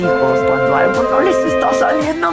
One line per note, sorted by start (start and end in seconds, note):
0.00 2.06 A3
0.00 2.06 C4
0.00 2.06 C5
0.00 1.02 F5
1.02 2.05 D#5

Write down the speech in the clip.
hijos cuando algo no les está saliendo